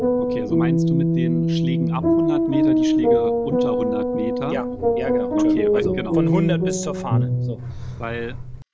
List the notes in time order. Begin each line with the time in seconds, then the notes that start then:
0.00 B3
0.48 E3
2.02 E4
2.51 D#4
3.03 A#3
3.51 B3
4.82 A#3
5.06 B3
5.30 D#4
5.56 G#3
5.83 F#3
6.09 E3
6.59 F#3
7.10 B2